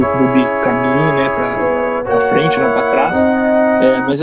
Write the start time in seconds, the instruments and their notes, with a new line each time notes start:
0.00 tuba C#4, trombone E4, horn G#4, trumpet C#5
1.59 tuba B3
2.04 tuba A#3, trombone F#4, horn C#5, trumpet F#5
2.59 trombone E4
3.09 tuba C4, trombone D#4, horn D#5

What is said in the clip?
o clube caminhe né, para frente, não para trás, é, mas